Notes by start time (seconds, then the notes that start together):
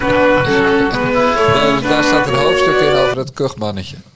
0.00 B3 D4 F#4 B4
0.46 F#3 C#4 A4
0.91 G#3 B3 B4
1.13 E4
1.35 A3 C#5
1.59 C#4
1.81 B3 D4 F#4 B4
2.25 A#3 F#4 C#5
2.70 B3 D5
2.96 B4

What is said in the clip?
daar, daar staat een hoofdstuk in over het kuchmannetje.